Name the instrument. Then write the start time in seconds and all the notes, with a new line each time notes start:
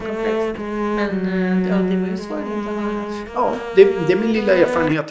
cello
0.00 A3
0.57 G#3
1.09 F#3
2.18 G#3
3.26 A#3
4.35 B3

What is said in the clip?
komplext. Men eh, ja, det var ju sorgligt att höra. Ja, det, det är min lilla erfarenhet